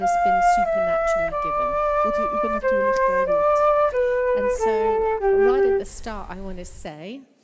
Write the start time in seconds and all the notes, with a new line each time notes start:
0.00 F5
0.65 E5
1.30 D5
2.62 C5
3.26 D5
3.92 B4
4.58 A4
5.19 G4